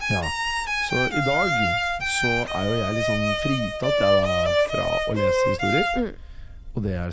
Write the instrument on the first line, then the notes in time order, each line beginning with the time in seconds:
violin
0.00 G#5
0.22 A#5
0.66 G#5
0.89 G5
1.11 F5
2.00 G5
2.47 D#5
3.83 D5
4.25 D#5
4.45 D5
4.68 D#5
5.15 C5
5.58 F5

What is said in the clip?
Ja. Så i dag så er jo jeg liksom fritatt, jeg da, fra å lese historier. Mm. Og det er